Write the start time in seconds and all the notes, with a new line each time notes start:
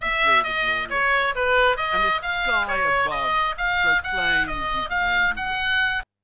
0.01 E5
0.43 D#5
0.90 C#5
1.35 B4
1.77 D#5
2.22 F5
2.67 C#5
3.10 D#5
3.57 F5
4.03 F#5
4.47 D#5
4.89 F5
5.36 F#5